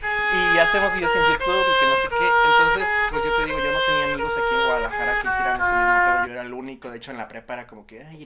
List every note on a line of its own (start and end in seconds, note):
0.02 1.02 G#4
1.02 1.37 A#4
1.40 2.09 C5
2.10 2.78 A#4
2.78 3.12 G#4
3.12 3.47 A#4
3.48 4.18 C5
4.18 4.88 A#4
4.90 5.24 G#4
5.24 5.58 F#4
5.58 6.27 F4